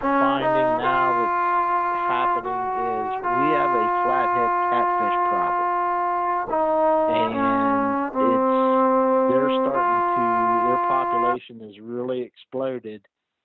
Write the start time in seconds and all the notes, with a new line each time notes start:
0.01 C#4
0.41 D#4
0.83 F4
2.43 F#4
3.23 F4
6.49 D#4
7.31 C#4
8.12 C4
9.74 F4